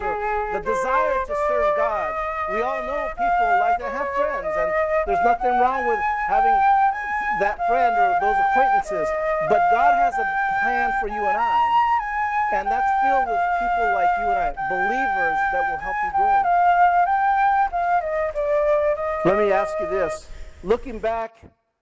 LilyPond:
\new Staff \with { instrumentName = "flute" } { \time 4/4 \tempo 4 = 95 gis'4 c''4 d''4 dis''4~ | dis''4 f''4 cis''4 dis''4 | f''8 fis''8 gis''4 g''4 gis''4 | f''4 g''4 dis''4 f''4 |
g''4. gis''8 ais''4 gis''4 | g''4 f''2 g''4~ | g''4 gis''8 g''8 f''4 g''4 | f''8 dis''8 d''4 dis''2 | }